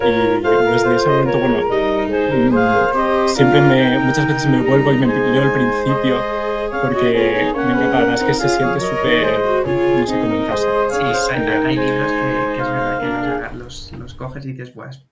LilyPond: <<
  \new Staff \with { instrumentName = "clarinet" } { \time 4/4 \tempo 4 = 143 cis''4 f''4. dis''8 cis''4 | dis''4 c''4 f''4 dis''4 | f''4 g''2 ais''4 | gis''2 dis''2 |
f''8 dis''8 cis''4 fis''2 | f''4 dis''2 cis''4 | dis''2 f''4 g''4 | gis''2 f''2 | }
  \new Staff \with { instrumentName = "flute" } { \time 4/4 ais'4 c''8 ais'8 c''4 ais'4~ | ais'4 gis'8 ais'8 c''2 | ais'1 | c''1 |
cis''4 gis'4 cis''8 b'8 ais'4 | gis'8 cis''4. c''4 gis'4~ | gis'8 ais'8 c''4 cis''8 c''8 ais'4 | c''2. ais'8 gis'8 | }
  \new Staff \with { instrumentName = "viola" } { \time 4/4 f'1 | dis'2 gis'4 g'4 | f'4 dis'2.~ | dis'2 gis'2~ |
gis'8 fis'8 f'8 dis'8 cis'4. dis'8 | f'8 gis'8 ais'4 gis'8 fis'8 f'4 | dis'4 gis'2 dis'4~ | dis'2. d'4 | }
  \new Staff \with { instrumentName = "tuba" } { \time 4/4 ais4 a2 ais8 gis8 | g4 gis8 g8 gis8 ais8 c'4 | d'4 dis'2 g4 | gis1 |
cis'4 b4 ais8 gis8 ais8 c'8 | cis'8 f8 fis8 dis8 gis4 cis4 | c'4 gis4 cis'4 dis'4 | gis2. ais4 | }
>>